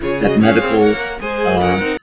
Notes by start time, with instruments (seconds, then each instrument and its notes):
0.00 cello C#3, viola F4, violin G#4 C#5
0.21 viola F#4, violin D#5
0.39 cello C#4, viola G#4, violin C#5 F5
0.60 cello C4
0.79 cello A#3, viola A#4, violin F#5
1.19 cello G#3, viola G#4, violin C5 G#5
1.59 cello A#3, viola C#4, violin A#4 F#5
1.79 cello C4, viola D#4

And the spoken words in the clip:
that medical uh,